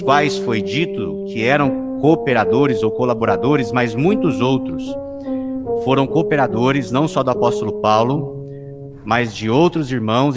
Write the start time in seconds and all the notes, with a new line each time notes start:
0.00 G3
1.63 C4
2.03 A#3
2.41 A3
3.24 A#3
4.08 C4
4.86 C#4
5.24 C4
5.65 A#3
6.08 G#3
6.48 F#3
7.33 G#3
8.13 C#3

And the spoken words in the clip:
quais foi dito que eram cooperadores ou colaboradores, mas muitos outros foram cooperadores não só do apóstolo Paulo, mas de outros irmãos